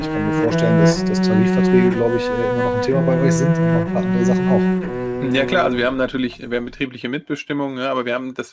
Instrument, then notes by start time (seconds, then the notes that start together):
cello
0.00 D#3
0.50 E3
0.95 F#3
1.94 B3
2.92 E3
3.86 F#3
4.86 B2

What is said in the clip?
Ich kann mir vorstellen, dass, dass Tarifverträge, glaube ich, äh, immer noch ein Thema bei euch sind und noch ein paar andere Sachen auch. Ja klar, also wir haben natürlich, wir haben betriebliche Mitbestimmung, ja, aber wir haben, das